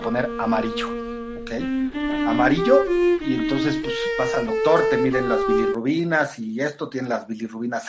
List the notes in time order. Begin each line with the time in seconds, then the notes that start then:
0.00 A#3
1.58 C4
1.94 D4
2.56 G4
2.87 F4
3.20 D#4
3.83 A#4
4.45 A4
5.11 G4